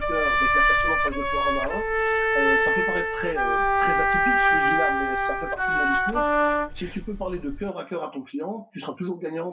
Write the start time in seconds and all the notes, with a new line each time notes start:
0.00 D5
1.11 C#5
1.68 A4
3.35 G4
5.57 F#4
6.13 D4